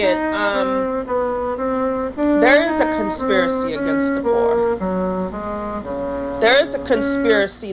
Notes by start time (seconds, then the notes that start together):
0.01 D#4
0.52 C4
1.06 B3
1.57 C4
2.16 D4
2.65 D#4
3.18 C4
3.73 C#4
4.23 A#3
4.79 F#3
5.31 G#3
5.82 C#3
6.90 C#4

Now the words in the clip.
it. Um, there is a conspiracy against the poor. There is a conspiracy